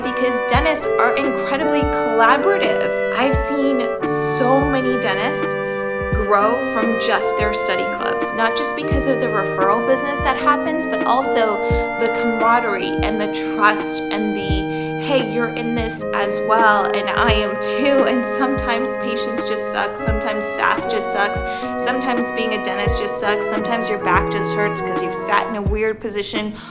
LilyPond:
<<
  \new Staff \with { instrumentName = "trumpet" } { \time 4/4 \tempo 4 = 75 d''4 e''4 fis''4 e''4~ | e''4 d''2. | dis''4 f''4 d''4 dis''4 | d''4 dis''4 f''2 |
g''1 | dis''1~ | dis''4 e''4 fis''4 dis''4~ | dis''4 e''8 dis''8 cis''2 | }
  \new Staff \with { instrumentName = "horn" } { \time 4/4 b'4 cis''4 d''2 | cis''4 a'4 b'2 | c''2 ais'2~ | ais'4. a'8 ais'2~ |
ais'1 | c''1~ | c''4 cis''2 b'4~ | b'2. ais'4 | }
  \new Staff \with { instrumentName = "trombone" } { \time 4/4 fis'4 g'4 a'4 b'4 | a'8 g'8 fis'4 g'2~ | g'4 f'2 g'4 | f'4 dis'4 d'2 |
dis'1~ | dis'4 gis'2.~ | gis'2 fis'2~ | fis'4 e'8 fis'8 gis'4 fis'8 e'8 | }
  \new Staff \with { instrumentName = "tuba" } { \time 4/4 b4 a8 g8 d'4 g4 | a4 d4 g2 | c'8 ais8 a4 ais4 dis4 | ais4 c'4 ais2 |
dis'2 dis2 | gis1~ | gis4 cis'4 ais4 b4~ | b8 ais8 gis8 fis8 e4 fis4 | }
>>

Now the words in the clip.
Because dentists are incredibly collaborative. I've seen so many dentists grow from just their study clubs, not just because of the referral business that happens, but also the camaraderie and the trust and the hey, you're in this as well, and I am too. And sometimes patients just suck, sometimes staff just sucks, sometimes being a dentist just sucks, sometimes your back just hurts because you've sat in a weird position